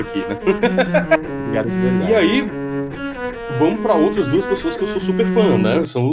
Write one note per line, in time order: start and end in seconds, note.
0.02 0.41 A#3
0.41 0.61 G#3
0.63 0.84 F#3
0.86 1.03 F3
1.03 1.24 D#3
1.26 1.66 C#3
1.66 2.06 F#3
2.06 2.48 G#3
2.49 2.91 C#3
2.96 3.15 C#4
3.15 3.33 B3
3.33 3.75 A#3
3.75 4.16 G#3
4.18 4.39 C#4
4.39 4.60 B3
4.60 4.79 A#3
4.79 5.00 G#3
5.00 5.84 F#3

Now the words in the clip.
aqui, né? Obrigado de verdade. E aí, vamos para outras duas pessoas que eu sou super fã, né? São